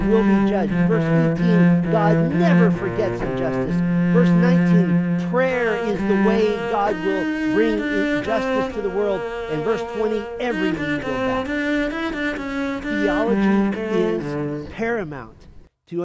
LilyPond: \new Staff \with { instrumentName = "cello" } { \time 4/4 \tempo 4 = 131 g4. f8 e4 f4 | e4 f4 ais,4 c4 | f1 | ais4 g4 ais4 dis'4~ |
dis'4 d'4 c'4 ais4~ | ais2. dis'8 d'8 | c'4 d'4 e'8 d'8 cis'4 | d'4 g4 a4 d4 | }